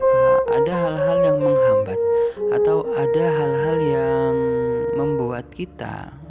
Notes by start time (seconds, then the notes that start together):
0.00 C5
0.46 A#4
0.71 C5
0.95 C#5
1.39 C5
1.86 A#4
2.36 G#4
2.83 A#4